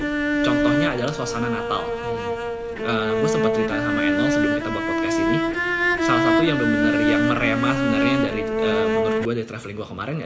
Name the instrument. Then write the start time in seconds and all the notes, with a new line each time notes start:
cello
0.00 D4
0.91 A#3
2.78 A3
3.70 D4
4.60 E4
5.54 F4
5.98 E4
6.44 D4
7.38 C#4
8.29 A3